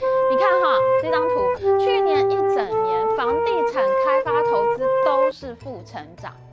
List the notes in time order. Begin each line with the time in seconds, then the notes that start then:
0.00 C5
1.03 B4
1.58 G4
2.65 A4
3.19 A#4
3.73 C5
4.23 A#4
4.79 C5